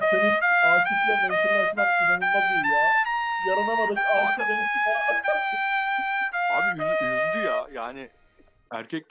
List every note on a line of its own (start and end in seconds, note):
0.00 0.41 D#5
0.41 0.85 F5
0.85 1.29 G5
1.29 1.73 D#5
1.76 2.20 F5
2.21 2.63 G5
2.63 3.05 A5
3.05 3.92 A#5
3.95 4.38 G5
4.38 5.23 G#5
5.23 6.32 G5
6.32 6.76 F5
6.78 7.66 D#5